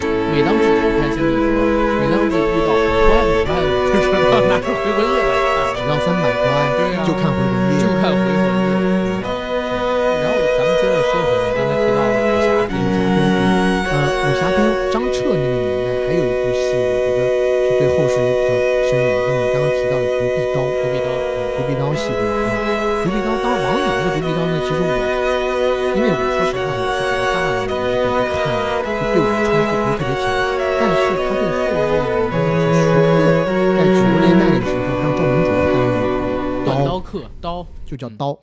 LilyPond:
<<
  \new Staff \with { instrumentName = "violin" } { \time 4/4 \tempo 4 = 52 a'4 b'4 cis''4 d''4 | e''4 d''4 cis''2 | dis''2 e''4 fis''4~ | fis''4 dis''2.~ |
dis''2. e''4 | fis''4 dis''4. e''8 fis''4 | dis''4 e''4 fis''8 e''8 dis''4 | cis''2 b'2 | }
  \new Staff \with { instrumentName = "violin" } { \time 4/4 e'2 a'4 b'4 | cis''4 b'4 ais'2 | b'2. ais'4 | cis''4 b'2.~ |
b'1 | cis''4 b'2 cis''4 | b'2 cis''4. b'8~ | b'4 ais'4 fis'2 | }
  \new Staff \with { instrumentName = "viola" } { \time 4/4 cis'4 e'2 fis'4 | g'4 fis'2.~ | fis'2 gis'4 cis'4 | fis'1~ |
fis'2. gis'4 | fis'1~ | fis'4 gis'4 fis'4. gis'16 a'16 | gis'4 fis'8 e'8 d'2 | }
  \new Staff \with { instrumentName = "cello" } { \time 4/4 a4 gis4 a4 b4 | ais4 b4 fis2 | b4 ais4 gis4 fis4 | ais4 b2.~ |
b2 ais4 gis4 | ais4 b2 ais4 | b8 ais8 gis4 ais4 b4 | e4 fis4 b,2 | }
>>